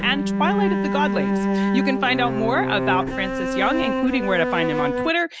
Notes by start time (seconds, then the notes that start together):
0.00 G3
2.04 C3
3.10 C4
4.08 B3